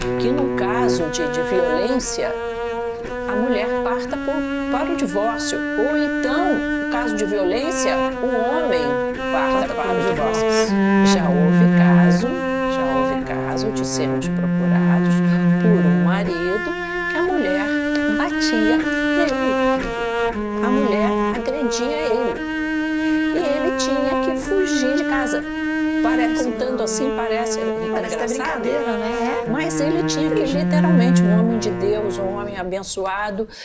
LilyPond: \new Staff \with { instrumentName = "cello" } { \time 4/4 \tempo 4 = 59 b,4 b4 ais4 b4 | cis'4 d'2~ d'8 c'8 | b4 c'8 ais8 a8 g8 f4 | c'4 c4 f2 |
f'4 d'4 dis'8 d'8 c'8 ais8 | gis4 ais4 dis'4 c'4 | d'4 dis'4 a2 | ais4 dis4 f4 ais,4 | }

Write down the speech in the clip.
que, num caso de, de violência, a mulher parta por, para o divórcio. Ou então, no caso de violência, o homem parta, parta para o divórcio. divórcio. Já houve caso já houve caso de sermos procurados por um marido que a mulher batia nele. Meu Deus. A mulher agredia ele e ele tinha que fugir de casa. Para, contando não. assim, parece Parece engraçado, brincadeira, né? É. Mas ele tinha Triste. que, literalmente, um homem de Deus, um homem abençoado,